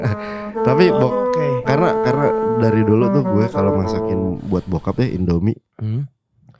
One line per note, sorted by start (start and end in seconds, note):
0.00 0.53 G#3
0.53 1.07 A3
1.07 1.61 B3
1.64 2.99 A3
2.99 3.22 G3
3.22 3.49 F#3
3.53 3.80 D3
3.80 4.34 A2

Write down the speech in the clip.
Tapi Oh, Oke. karena karena dari dulu tuh gue kalau masakin buat bokap ya Indomie Hmm.